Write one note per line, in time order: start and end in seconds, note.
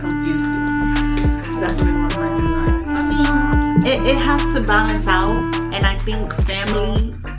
0.00 1.43 D4
1.44 1.75 E4
1.75 2.10 D4
2.12 2.83 E4
2.83 3.91 D4
3.94 4.64 E4
4.64 5.00 D#4
5.02 5.73 E4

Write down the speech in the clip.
confuse you. Definitely one of my new lines. I mean, it, it has to balance out, and I think family,